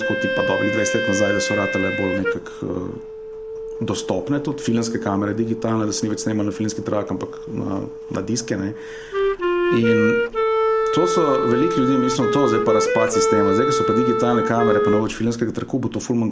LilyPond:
\new Staff \with { instrumentName = "clarinet" } { \time 4/4 \tempo 4 = 128 c''1~ | c''8. ais'16 a'2.~ | a'1~ | a'1~ |
a'2.~ a'8 g'8 | f'4 ais'4 a'2~ | a'2 gis'4 a'8 b'8 | a'2. gis'4 | }